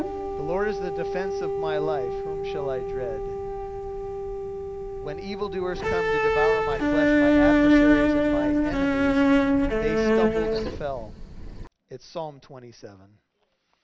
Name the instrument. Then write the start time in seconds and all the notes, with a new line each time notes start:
cello
0.00 G4
5.82 A4
6.79 D4
8.72 C#4
9.69 A3